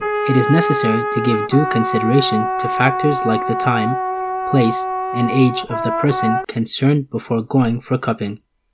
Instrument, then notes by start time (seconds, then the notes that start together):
trombone
0.00 G#4
1.50 F#4
5.70 E4
6.08 F#4